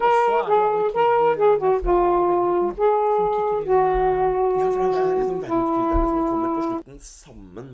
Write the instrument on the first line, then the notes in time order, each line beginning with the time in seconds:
saxophone
0.00 A#4
0.46 G#4
0.93 A#4
1.36 G#4
1.58 F#4
1.82 F4
2.77 G#4
3.63 F#4
5.44 E4